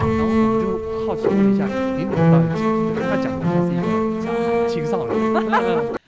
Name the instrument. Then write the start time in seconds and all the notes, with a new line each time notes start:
double bass
0.00 A3
1.28 G3
1.68 C4
2.15 E3
2.54 A3
3.00 C4
3.42 F3
3.81 A3
4.24 A#3
5.13 A3
5.52 A#3